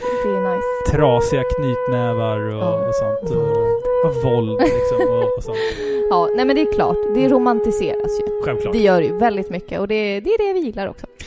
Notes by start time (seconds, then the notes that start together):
0.00 B4
0.95 A#4
1.26 B4
2.57 C#5
3.22 A#4
3.82 B4
4.13 A#4
4.47 B4
5.44 A4
5.75 G#4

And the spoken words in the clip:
det är nice. trasiga knytnävar och, Ja. och sånt. Våld. Och, våld liksom. Och, sånt. Ja, nej men det är klart. Det romantiseras ju. Självklart. Det gör ju väldigt mycket och det, det är det vi gillar också.